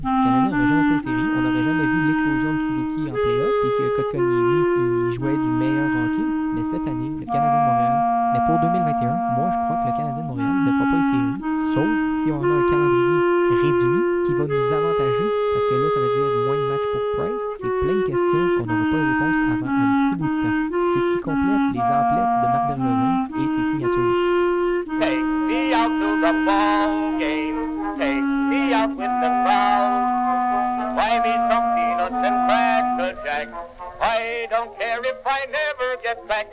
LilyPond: \new Staff \with { instrumentName = "clarinet" } { \time 4/4 \tempo 4 = 58 c'8 d'8 dis'2 gis'4 | f'4 dis'2 ais4~ | ais2 cis'4 dis'4 | f'2 gis'2~ |
gis'4 fis'8 f'8 dis'4 cis'8 dis'8 | f'8 cis'8 ais4 c'8 dis'8 f'4 | dis'2. cis'4 | b2 ais4 b4 | }